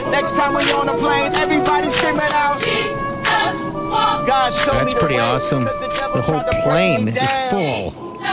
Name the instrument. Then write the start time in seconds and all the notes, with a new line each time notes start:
flute
0.00 C#5
0.66 A#4
1.23 F#4
1.86 B4
2.17 C#5
3.73 D5
6.38 E5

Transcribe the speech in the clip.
Next time we on a plane, everybody screaming out. God, show me That's the pretty way, awesome. 'cause the The whole tried to break plane is full.